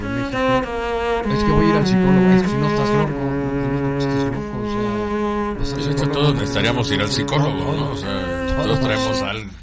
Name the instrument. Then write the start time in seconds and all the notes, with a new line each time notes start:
cello
0.01 C#4
0.32 C4
0.63 A#3
1.24 G#3
1.82 F#3
2.45 G#3
3.08 C#3
4.34 G#3
5.55 C#3
8.05 C4